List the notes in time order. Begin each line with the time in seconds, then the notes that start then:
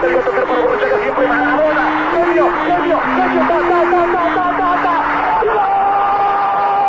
0.00 F4
0.20 G4
0.44 D#4
0.68 G#4
1.15 D4
1.63 D#4
2.10 F4
2.54 D#4
2.77 D4
3.03 C4
3.49 F4
4.18 D#4
4.41 D4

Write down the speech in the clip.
a tocar para Borruchaga siempre Maradona, genio, genio, genio, ta, ta, ta, ta, ta, ta, ta, y gol,